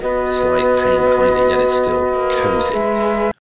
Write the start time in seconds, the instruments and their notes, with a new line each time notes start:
0.00 cello B3, horn F#4, saxophone B4, flute D#5
2.13 cello A#3
2.70 cello G#3, horn G#4, flute E5